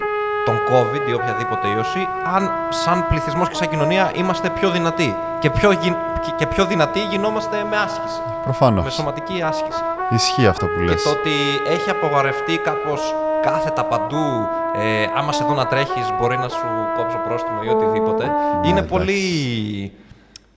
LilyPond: \new Staff \with { instrumentName = "trombone" } { \time 4/4 \tempo 4 = 102 gis'2 fis'2 | e'2 dis'4 e'4~ | e'1~ | e'1 |
dis'8 e'8 fis'4 gis'2~ | gis'2 dis'2 | e'2 d'8 e'8 fis'4 | e'2 a4 d'4 | }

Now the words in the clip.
τον COVID ή οποιαδήποτε ίωση, αν σαν πληθυσμός και σαν κοινωνία είμαστε πιο δυνατοί. Και πιο, γι- και- και πιο δυνατοί γινόμαστε με άσκηση. Προφανώς. Με σωματική άσκηση. Ισχύει αυτό που Και λες. το ότι έχει απογορευτεί κάπως κάθετα παντού, ε, άμα σε δω να τρέχεις μπορεί να σου κόψω πρόστιμο ή οτιδήποτε, είναι Ναι, εντάξει. πολύ